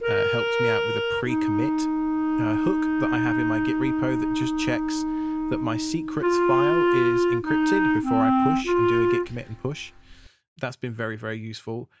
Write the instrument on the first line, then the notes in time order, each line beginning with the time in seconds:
clarinet
0.00 A#4
1.24 D#4
6.20 F4
7.42 D#4
8.01 C4
8.63 F4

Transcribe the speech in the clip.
uh, helped me out with a pre-commit uh, hook that I have in my Git repo that just checks that my secrets file is encrypted before I push and do a Git commit and push. That's been very, very useful.